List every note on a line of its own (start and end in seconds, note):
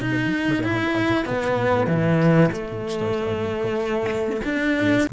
0.00 0.63 D#4
0.63 1.25 E4
1.25 1.87 B3
1.87 2.50 E3
2.51 4.41 A3
4.44 5.07 D4